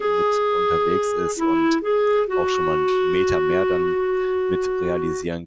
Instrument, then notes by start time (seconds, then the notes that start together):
clarinet
0.00 G#4
1.37 E4
1.81 G#4
2.27 F#4